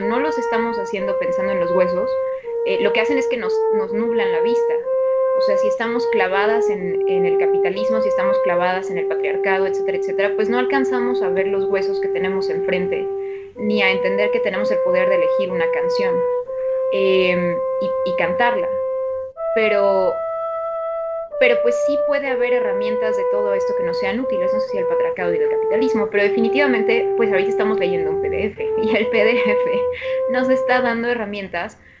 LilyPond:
\new Staff \with { instrumentName = "horn" } { \time 4/4 \tempo 4 = 62 ais'4 c''4. ais'4 a'8 | ais'4 c''4 ais'8 gis'8 g'4 | c''4 g'2.~ | g'2 b'4 c''4 |
b'4 c''2. | e''2 d''4 b'4~ | b'4 c''8 b'8 a'4 g'4~ | g'4. a'8 b'4 c''4 | }